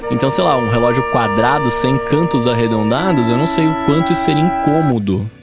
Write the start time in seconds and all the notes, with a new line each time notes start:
0.00 A#3 F4 D5 A#5
2.95 C#4 E4 E5 A5
3.98 G5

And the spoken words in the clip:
Então, sei lá, um relógio quadrado sem cantos arredondados, eu não sei o quanto isso seria incômodo.